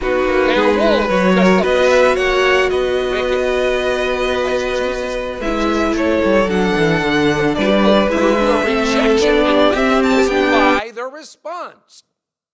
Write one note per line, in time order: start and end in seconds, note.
0.01 0.25 B3
0.01 1.08 D#4
0.01 0.54 F#4
0.01 1.09 B4
0.25 0.52 A#3
0.54 1.08 G#3
0.54 0.79 G#4
0.79 1.33 B4
1.08 1.62 F#3
1.08 5.41 F#4
1.08 1.63 C#5
1.36 1.62 A#4
1.62 2.16 B3
1.62 2.15 B4
1.62 1.89 D#5
1.89 2.16 E5
2.15 2.70 A#3
2.15 2.69 C#5
2.15 2.69 F#5
2.69 5.40 B3
2.69 5.95 B4
2.69 5.39 D#5
5.40 5.92 G#3
5.40 6.48 E4
5.40 5.95 E5
5.92 6.19 A3
5.92 7.57 A4
5.92 6.50 C#5
6.24 6.45 G3
6.45 6.72 F#3
6.45 8.10 D4
6.45 7.54 F#5
6.76 7.01 E3
7.01 7.55 D3
7.54 8.07 G3
7.54 8.64 B4
7.54 8.08 D5
8.07 8.61 G#3
8.07 8.37 E4
8.07 9.19 E5
8.39 8.65 D4
8.64 9.18 A3
8.64 9.19 C4
8.64 9.45 A4
9.19 9.73 B3
9.19 9.74 D4
9.19 9.75 D5
9.46 10.79 G4
9.74 10.28 C4
9.74 10.26 C4
9.74 10.02 E5
10.03 10.27 A5
10.26 10.79 B3
10.26 10.79 D4
10.26 10.79 G5